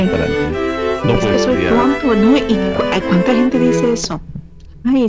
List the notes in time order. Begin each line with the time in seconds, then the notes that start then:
0.00 A3 C4 A4 F#5
0.27 B3 D4
0.49 C4 G4 E5
0.56 E4
0.76 F#4 A4
0.98 G3 G4 B4 D5
1.26 F4 A4
1.49 C4 E4 G4 E5
1.75 B3 D4
2.01 A3 C4 A4
2.49 F#3 D5
2.74 G#3 B3 B4
2.99 A3 C4 E4 C5
3.26 D4 F#4
3.50 E3 E4 G#4 B4